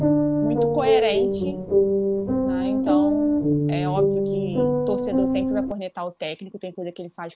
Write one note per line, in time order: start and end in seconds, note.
0.00 0.55 D4
0.55 0.83 A#3
0.83 1.12 A3
1.12 1.39 G3
1.39 1.68 F#3
1.70 2.27 G3
2.27 2.84 C4
2.86 3.41 D4
3.41 3.95 D3
3.95 4.52 G3
4.55 5.11 B3
5.11 5.68 C4